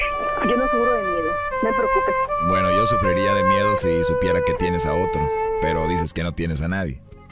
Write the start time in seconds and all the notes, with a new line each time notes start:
0.00 D5
1.50 C5
2.27 D5
3.03 C5
3.81 B4
4.58 A4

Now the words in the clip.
Yo no sufro de miedo, no me preocupe. Bueno, yo sufriría de miedo si supiera que tienes a otro, pero dices que no tienes a nadie,